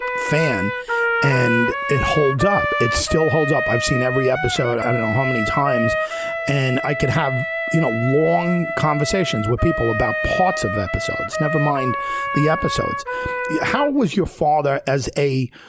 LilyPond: \new Staff \with { instrumentName = "trumpet" } { \time 4/4 \tempo 4 = 138 b'2 ais'4 b'4 | cis''4. d''4. dis''4~ | dis''2 fis''8 e''16 fis''16 e''4~ | e''4 dis''4 e''2~ |
e''1~ | e''2 dis''2~ | dis''4 e''4 dis''4 cis''4~ | cis''2 b'2 | }